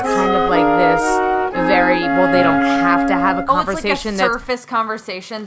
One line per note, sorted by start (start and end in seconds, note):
0.00 0.50 C4
0.00 1.02 G#4
0.00 0.52 D#5
0.00 0.25 G#5
0.25 0.50 F#5
0.50 0.98 D4
0.50 1.51 A#4
0.50 1.00 F5
0.98 1.47 D#4
0.98 1.52 F#4
0.98 1.49 F#5
1.50 1.99 C4
1.50 2.02 D#4
1.50 3.49 G#4
1.50 1.99 G#5
1.99 3.47 C#4
1.99 3.51 C#4
1.99 3.50 F5